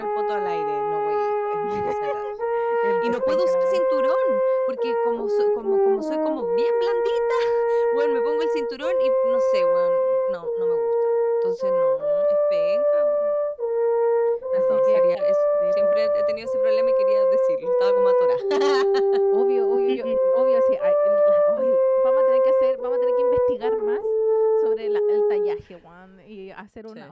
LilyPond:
\new Staff \with { instrumentName = "horn" } { \time 4/4 \tempo 4 = 75 gis'2. ais'4 | c''2 ais'8 gis'8 g'8 dis'8 | ais'2. c''4~ | c''4 ais'4. c''8 d''4~ |
d''4 ais'4 c''4 d''4~ | d''8 c''4. b'4 g'4~ | g'4 c''4 d''4 c''4~ | c''8 b'4 a'16 gis'16 a'4 gis'4 | }